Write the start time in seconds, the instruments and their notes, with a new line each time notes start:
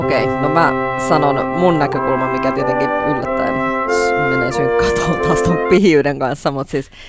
0.00 tuba C3, trombone C4, horn G4, trumpet E5
1.93 tuba C4, trombone E4, trumpet C5
2.57 tuba B3, trombone D4, trumpet D5
3.23 trombone C4, tuba C4, trumpet E5
3.85 tuba A3, horn F4, trumpet F5
4.50 tuba A#3, trombone A#3, trumpet D5
5.16 tuba A3, trombone C4
5.49 trumpet D#5
5.65 trumpet F5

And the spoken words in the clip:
Okei, no mä sanon mun näkökulma, mikä tietenkin yllättäen menee tuohon taas tuon pihiyden kanssa, mutta siis